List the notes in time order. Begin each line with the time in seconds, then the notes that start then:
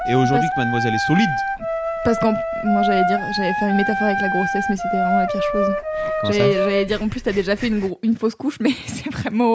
0.00 F#5
0.50 G5
1.59 E5
2.65 F5
3.17 G#5
3.68 G5
4.78 F5
5.27 D5
5.82 D#5
6.36 D5